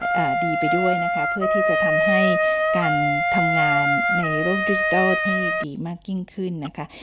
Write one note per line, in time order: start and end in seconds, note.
0.00 1.40 F5
1.40 2.81 D#5
2.81 4.22 F5
4.22 5.63 D#5